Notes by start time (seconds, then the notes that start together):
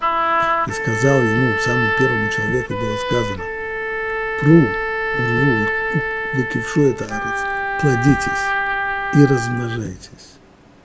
0.00 E4
0.68 A4
2.69 B4
3.37 A4
7.09 G4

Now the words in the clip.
и сказал ему, самому первому человеку было сказано, пру, урву, выкившу это арец, плодитесь и размножайтесь,